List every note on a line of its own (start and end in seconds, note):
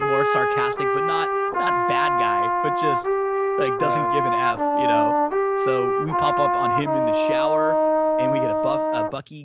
0.00 0.75 G#4
0.76 1.52 G4
1.54 3.04 F4
3.04 3.79 G4
3.79 4.55 F4
4.55 5.30 D4
5.30 6.06 G4
6.11 6.84 F4
6.84 9.11 D#4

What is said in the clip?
more sarcastic, but not not bad guy, but just like doesn't yeah. give an F, you know. So we pop up on him in the shower and we get a buff a Bucky